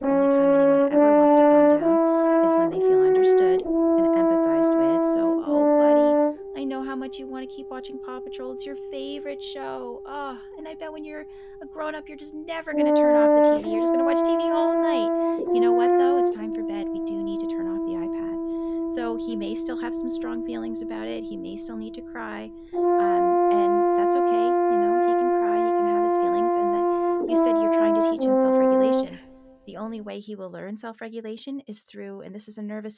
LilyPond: \new Staff \with { instrumentName = "horn" } { \time 4/4 \tempo 4 = 66 cis'4 d'4 e'4 fis'4 | e'2 d'4 g'4~ | g'1~ | g'2 d'4 e'4~ |
e'4 f'4 e'2~ | e'1~ | e'4 f'2.~ | f'2 e'4 c'4 | }